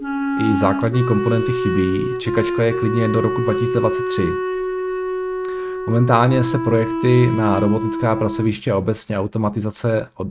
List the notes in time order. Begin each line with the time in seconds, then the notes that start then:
0.00 C#4
0.90 F#4
2.23 F4
2.66 F#4
6.26 E4